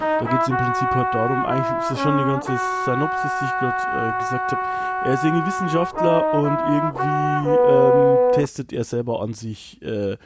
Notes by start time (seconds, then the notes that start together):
0.00 D#4
0.26 E4
0.50 F#4
1.48 E4
1.95 C#4
2.46 F#4
5.95 D#4
6.43 E4
6.97 F#4
7.43 B3